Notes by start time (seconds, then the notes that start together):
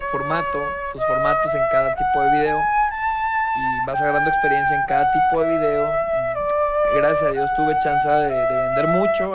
0.00 C#5
0.97 D#5
1.45 E5
1.95 F#5
2.44 G#5
2.90 A5
3.92 G5
4.87 F#5
5.37 E5
6.34 D5
7.33 F#5
8.29 E5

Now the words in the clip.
formato, tus formatos en cada tipo de video y vas agarrando experiencia en cada tipo de video gracias a Dios tuve chance de, vender mucho